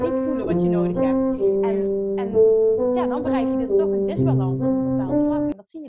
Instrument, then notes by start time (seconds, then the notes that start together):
tuba
0.00 C4
0.48 F3
0.95 C4
1.38 G3
2.32 A3
2.77 B3
3.24 C4
3.68 G3
4.17 C3
4.60 C4
5.09 D4